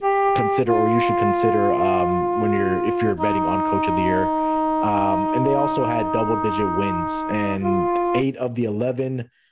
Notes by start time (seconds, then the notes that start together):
0.01 G4
0.63 F4
3.15 D#4
7.59 F4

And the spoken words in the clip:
consider, or you should consider um, when you're if you're betting on Coach of the Year. Um, and they also had double digit wins, and eight of the 11,